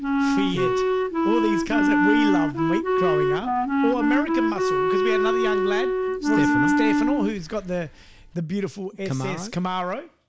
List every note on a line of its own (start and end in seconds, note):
0.00 0.53 C#4
0.53 1.10 F#4
1.10 1.67 E4
1.67 2.52 D4
2.53 2.81 E4
2.82 3.38 F#4
3.42 3.65 B3
3.65 3.94 C#4
3.96 4.25 D4
4.25 4.53 E4
4.54 6.20 F#4
6.20 7.33 D4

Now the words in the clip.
Fiat, all these cars that we loved growing up? Or American muscle, because we had another young lad, what was it? Stefano. Stefano, who's got the the beautiful SS Camaro,